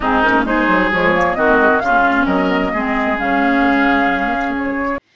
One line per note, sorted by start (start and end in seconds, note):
0.00 0.44 G#2
0.00 0.23 C4
0.00 0.44 D#4
0.00 0.21 G#4
0.21 0.45 C#4
0.21 0.44 A#4
0.44 0.67 G#3
0.44 0.91 D#4
0.44 1.37 G#4
0.44 0.91 C5
0.67 0.90 F#3
0.91 1.36 F3
0.91 1.15 G#3
0.91 1.34 C#5
1.15 1.36 A#3
1.34 1.81 D#3
1.34 1.82 C4
1.34 1.82 F#4
1.34 1.79 D#5
1.79 2.26 C#3
1.79 2.73 C#4
1.79 2.26 F4
1.79 2.24 F5
2.26 2.71 F#3
2.26 2.71 A#4
2.26 3.17 D#5
2.73 3.20 G#3
2.73 3.18 C4
2.73 4.98 G#4
3.18 4.98 C#3
3.18 4.98 C#4
3.18 4.55 F5
4.57 4.98 C#5